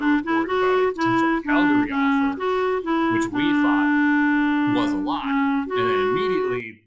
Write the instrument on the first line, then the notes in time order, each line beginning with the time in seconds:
clarinet
0.00 D4
0.24 E4
0.46 F#4
0.95 E4
1.44 D4
1.87 C#4
2.36 F#4
2.82 E4
3.30 D4
5.21 C#4
5.66 F#4